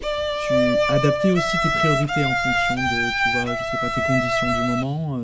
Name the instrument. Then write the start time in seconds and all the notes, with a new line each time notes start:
violin
0.02 D5
1.35 E5
2.08 F5
2.76 G5
3.46 E5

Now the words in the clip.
tu adaptais aussi tes priorités en fonction de, tu vois, je sais pas, tes conditions du moment, euh, mm.